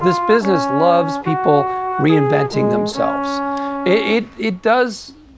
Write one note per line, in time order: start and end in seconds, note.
0.00 0.41 F4
0.41 1.25 C#4
1.25 2.08 F#4
2.08 2.50 G#4
2.52 2.93 G#3
2.93 4.20 C#4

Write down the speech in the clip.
this business loves people reinventing themselves. It, it, it does